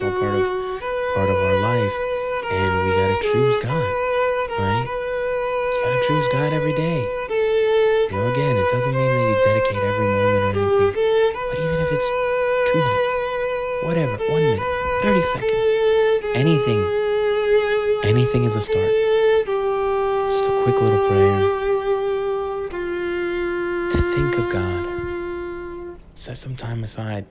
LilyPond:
\new Staff \with { instrumentName = "violin" } { \time 4/4 \tempo 4 = 74 fis'4 b'2 ais'4 | gis'8 b'4 ais'8 b'2~ | b'4 a'4 b'4 c''4 | b'4 g'8 a'8 b'2~ |
b'4. a'8 b'4 a'4 | gis'2. a'4 | g'1 | f'1 | }